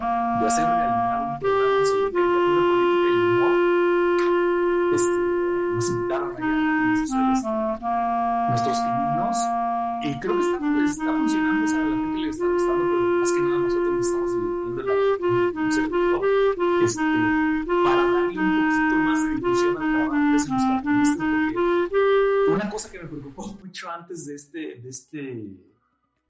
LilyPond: \new Staff \with { instrumentName = "clarinet" } { \time 4/4 \tempo 4 = 85 ais2 g'4 f'4~ | f'1~ | f'4 dis'4 c'8 a8 ais4~ | ais2~ ais8 f'8 d'8 dis'8~ |
dis'4. f'2~ f'8~ | f'4 g'8 f'8 dis'8 f'8 g'8 f'8 | dis'4 f'4 dis'4. f'8 | dis'8 d'8 c'8 d'8 dis'8 f'8 g'4 | }